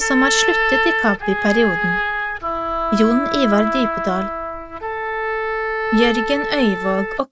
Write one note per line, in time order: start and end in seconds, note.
0.00 1.18 A4
1.19 2.39 G#4
2.41 4.81 E4
4.81 7.21 A4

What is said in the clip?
som har sluttet i KAB i perioden Jon Ivar Dypedal Jørgen Øyvåg og